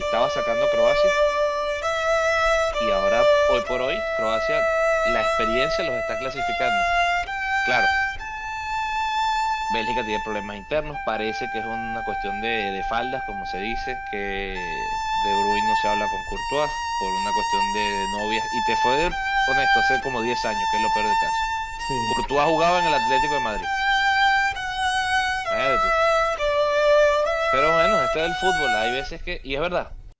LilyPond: \new Staff \with { instrumentName = "violin" } { \time 4/4 \tempo 4 = 66 d''2 e''4 d''4 | e''2. f''4 | g''4 a''2. | g''1 |
a''2 ais''2 | a''4 g''4 a''2 | ais''8 a''4. g''4 fis''4 | e''4 d''4 e''4 fis''4 | }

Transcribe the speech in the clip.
estaba sacando a Croacia y ahora, hoy por hoy, Croacia, la experiencia los está clasificando. Claro, Bélgica tiene problemas internos, parece que es una cuestión de, de faldas, como se dice, que De Bruyne no se habla con Courtois por una cuestión de, de novias, y te fue de- honesto, hace como 10 años, que es lo peor del caso. Sí, Courtois jugaba en el Atlético de Madrid, tú. Pero bueno, este es el fútbol. Hay veces que, y es verdad,